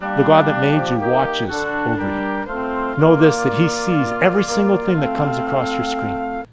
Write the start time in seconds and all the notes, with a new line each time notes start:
0.00 G3 A#3 D4 G4
0.73 F3
0.98 D#3 G4
1.47 D3 D4 F#4 A4
1.97 G3 G4 A#4
2.45 A3 C4 F4 C5
2.97 A#3 D5
3.96 A#2
4.47 A#3
4.95 A3 C4 F5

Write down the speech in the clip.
the God that made you watches over you. Know this that He sees every single thing that comes across your screen.